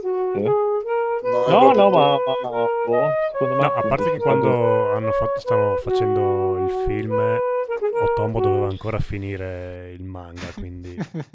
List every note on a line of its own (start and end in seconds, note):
0.00 0.41 F#4
0.41 0.83 G#4
0.83 1.22 A#4
1.22 2.47 B4
2.49 2.90 A#4
2.90 3.31 D#5
3.31 3.93 C#5
3.96 4.17 B4
4.17 4.57 A#4
4.57 4.99 B4
4.99 5.41 C#5
5.44 5.82 B4
5.82 7.07 F#4
7.07 7.68 B4
7.68 7.78 A#4
7.81 7.90 G#4
7.90 8.32 A#4
8.32 8.74 F#4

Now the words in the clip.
Sì. Non No, no, ma boh, secondo me No, a parte che quando hanno fatto, stavano facendo il film, Otomo doveva ancora finire il manga, quindi...